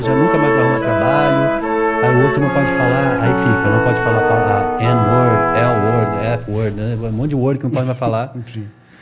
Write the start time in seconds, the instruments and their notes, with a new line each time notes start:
0.00 bassoon A3, clarinet E4, oboe A4, flute C#5
0.81 bassoon G#3, oboe B4, flute E5
1.60 bassoon A3, oboe A4, flute C#5
2.02 clarinet F#4
2.39 bassoon F3, clarinet C#4, oboe G#4
2.80 flute B4
3.22 bassoon F#3, oboe F#4, flute A4
3.61 bassoon E3
4.00 bassoon D#3, clarinet B3
4.81 bassoon E3, oboe E4, flute G#4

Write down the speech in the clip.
já nunca mais vai arrumar trabalho. Aí o outro não pode falar, aí fica, não pode falar a N-word, L-word, F-word, né? um monte de word que não pode mais falar.